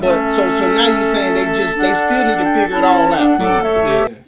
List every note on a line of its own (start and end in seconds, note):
0.00 1.77 A3
0.00 1.75 C#4
0.00 3.38 A4
0.00 1.74 E5
1.75 2.68 D4
1.75 2.70 D4
1.75 2.44 F#5
2.44 2.67 G5
2.70 3.15 C#4
2.70 3.15 E4
2.70 3.17 A5
3.15 3.38 D4
3.15 3.62 F#5
3.38 3.61 F#3
3.38 3.85 A4
3.38 3.62 D5
3.62 4.07 A3
3.62 4.07 C#5
3.62 4.07 E5
3.85 4.07 G4